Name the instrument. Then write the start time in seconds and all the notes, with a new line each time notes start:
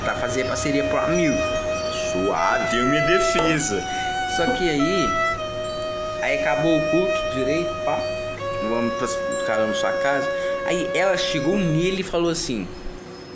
violin
0.00 D#5
2.37 E5
3.58 F#5
4.78 E5
5.37 D#5
8.38 C#5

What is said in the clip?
tá fazer parceria pro amigo. Suave. Tenho minha defesa. Só que aí. Aí acabou o culto direito, pá. Vamos pra caramba sua casa. Aí ela chegou nele e falou assim.